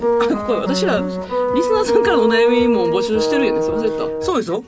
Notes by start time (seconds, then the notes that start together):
0.00 A#3
0.31 G#3
0.64 F#3
1.28 B3
1.86 A#3
3.13 D#3